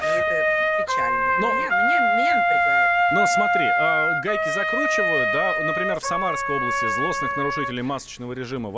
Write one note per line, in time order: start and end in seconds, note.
0.00 0.86 D#5
0.87 1.69 C5
1.69 4.26 F5
4.26 5.98 D#5
6.03 7.74 C#5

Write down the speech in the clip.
И это печально. Но... меня, мне, меня напрягает. Ну, смотри, э, гайки закручивают, да, например, в Самарской области злостных нарушителей масочного режима в